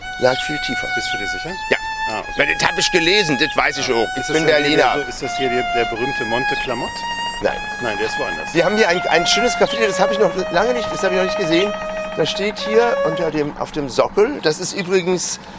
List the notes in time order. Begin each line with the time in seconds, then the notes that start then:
0.00 F#5
1.47 A5
2.23 G#5
3.69 F#5
5.22 F5
5.95 G#5
6.68 A#5
7.44 G#5
8.56 F#5
8.90 F5
9.65 C#5
10.37 D#5
12.59 C#5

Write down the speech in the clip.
lag viel tiefer. Bist du dir sicher? Ja. Ah, okay. Das habe ich gelesen, das weiß ich auch. Ich bin Berliner. So, ist das hier der, der berühmte Monte Clamott? Nein. Nein, der ist woanders. Wir haben hier ein, ein schönes Graffiti, das habe ich noch lange nicht, das habe ich noch nicht gesehen. Da steht hier unter dem, auf dem Sockel, das ist übrigens,